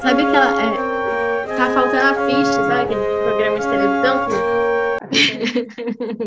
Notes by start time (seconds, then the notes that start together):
0.00 C#4 G#4 C#5 F5
0.70 C4 A#4
0.76 G5
1.09 A#3
1.43 C4 G#4 D#5 G#5
2.14 C#4 C#5 F5
2.87 G#3 C5 D#5
3.57 C#4 C#5 F5
4.28 A#3 A#4 G5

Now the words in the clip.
Sabe aquela. É, tá faltando a ficha, sabe aquele programa de televisão que